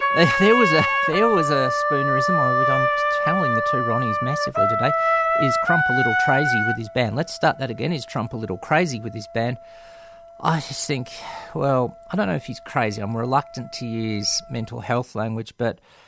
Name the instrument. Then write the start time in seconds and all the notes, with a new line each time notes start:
trumpet
0.00 C#5
1.12 D5
4.54 E5
5.66 F#5
6.78 E5